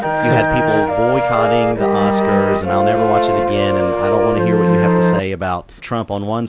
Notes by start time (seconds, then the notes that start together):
0.00 D#3 A#4 D#5 G5
0.86 A#3 D5 F5
1.32 G#4
1.75 G3 G4 A#4 D#5
2.61 A3 F4 C5 F5
3.49 A#3 D5
3.92 A#4
4.35 F3 A4 C5
4.80 D#4